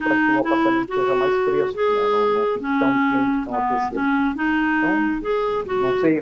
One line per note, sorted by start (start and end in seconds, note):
0.00 0.42 D#4
0.42 0.85 E4
0.87 1.74 F#4
1.74 2.60 G#4
2.60 3.47 C#4
3.49 3.92 B3
3.92 4.35 C#4
4.35 5.21 D#4
5.21 5.65 G#4
5.65 6.09 F#4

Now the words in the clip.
para que o apartamento seja mais fresco, né? não, não fique tão quente, tão aquecido. Então, não sei,